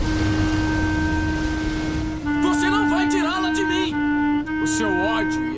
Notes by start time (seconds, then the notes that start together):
0.01 D#4
2.22 D4
3.32 D#4
3.89 D4
4.44 D#4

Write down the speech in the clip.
Vai tirá-la de mim! O seu ódio e